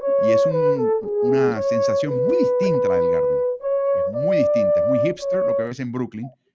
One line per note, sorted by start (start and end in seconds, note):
0.00 0.50 C#5
0.50 0.76 B4
0.76 1.02 A4
1.03 1.53 G#4
1.53 2.05 C#5
2.07 3.60 B4
3.60 4.12 C#5
4.13 5.16 D5
5.19 5.67 C#5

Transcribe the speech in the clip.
Y es una sensación muy distinta a la del Garden. Es muy distinta. Es muy hipster lo que ves en Brooklyn.